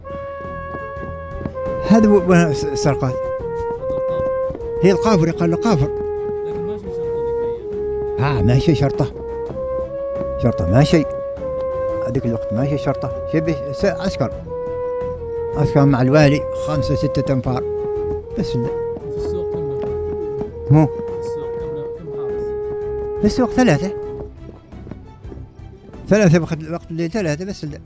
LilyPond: \new Staff \with { instrumentName = "horn" } { \time 4/4 \tempo 4 = 79 cis''2 c''4 gis'4 | c''8 ais'8 c''4 ais'4 gis'4~ | gis'4 ais'4 gis'2 | ais'8 c''8 cis''2 c''4 |
cis''2. b'4 | ais'4 c''2 gis'4 | ais'4 gis'2 ais'4~ | ais'4 gis'2. | }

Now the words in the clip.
هذا القاف هي القافر قال له قافر. لكن ما شيء شرطه ذيك الأيام ها ما شيء شرطه. شرطه ما شيء. هذيك الوقت ما شيء شرطه. شبه س- عسكر. عسكر مع الوالي خمسة ستة أنفار. بس لا. في السوق كم نفر؟ مو. في السوق كم كم حارس؟ في السوق ثلاثة. ثلاثة وقت وقت الليل ثلاثة بس